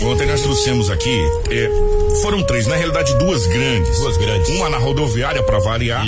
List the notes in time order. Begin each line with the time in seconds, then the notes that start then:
0.00 G#4
0.95 A#4
1.44 G#4
2.38 C#5
2.63 C5
2.86 C#5
3.32 A#4
5.27 C5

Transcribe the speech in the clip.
ontem nós trouxemos aqui, é, foram três, na realidade duas grandes. Duas grandes. Uma na rodoviária para variar.